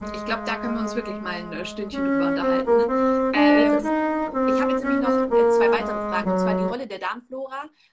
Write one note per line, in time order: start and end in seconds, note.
0.00 1.92 G#3
1.92 2.40 C#4
2.40 2.64 C4
2.65 2.87 A#3
2.87 3.34 C4
3.34 3.82 D4
3.82 4.30 D#4
4.33 4.81 C4
4.82 5.03 C#4
5.03 5.27 C4
5.30 5.78 A#3
5.78 6.24 G#3
6.24 6.72 F#3